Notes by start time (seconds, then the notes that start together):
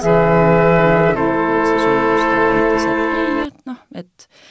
0.00 E3 G#4 B4 E5
1.14 A3 E4 A4 C5